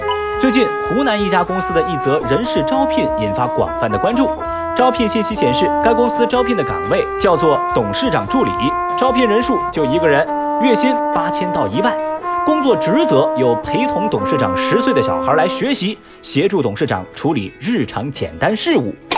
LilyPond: \new Staff \with { instrumentName = "trombone" } { \time 4/4 \tempo 4 = 123 gis'2. fis'4~ | fis'8 e'8 dis'2~ dis'8 e'8 | fis'8 dis'8 e'2 d'4~ | d'4 g'2 f'4 |
e'4 f'2. | dis'4 d'2. | dis'4 f'4 dis'2 | d'4 c'2. | }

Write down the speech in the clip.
最近，湖南一家公司的一则人事招聘引发广泛的关注。招聘信息显示，该公司招聘的岗位叫做董事长助理，招聘人数就一个人，月薪八千到一万。工作职责有陪同董事长十岁的小孩来学习，协助董事长处理日常简单事务，